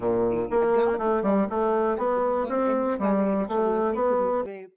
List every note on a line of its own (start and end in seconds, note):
0.00 0.47 A#2
0.50 0.98 A#3
0.98 1.22 A3
1.22 1.47 G3
1.49 1.97 A3
1.97 2.47 B3
2.48 2.98 C4
2.98 3.47 G3
3.47 3.94 A3
3.94 4.44 B3